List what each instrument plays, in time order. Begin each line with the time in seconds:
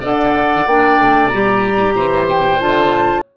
0.00 bassoon D4, clarinet A4, oboe D5, flute F#5
0.66 bassoon A#3, clarinet D4, flute G5
0.98 bassoon A3
1.27 clarinet G4, flute A#5
1.33 bassoon G3
1.95 bassoon E3, oboe C5
2.29 flute G5
2.59 bassoon D3, clarinet F4, flute A5